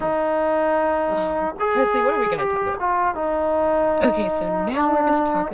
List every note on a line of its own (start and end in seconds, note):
0.00 1.55 D#4
1.59 2.37 G#4
2.37 2.76 G4
2.79 3.14 F4
3.14 4.72 D#4
4.73 5.52 D4